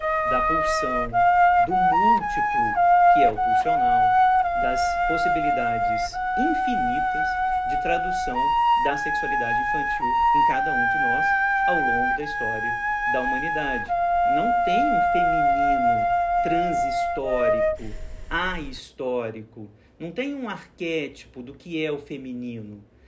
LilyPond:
\new Staff \with { instrumentName = "flute" } { \time 4/4 \tempo 4 = 108 dis''2 f''4 fis''8 ais''8 | gis''4 f''4 fis''8 f''16 fis''4~ fis''16 | f''2. fis''4~ | fis''2. ais''4 |
gis''2 ais''4 g''4~ | g''2 gis''2~ | gis''4 f''2.~ | f''2. dis''4 | }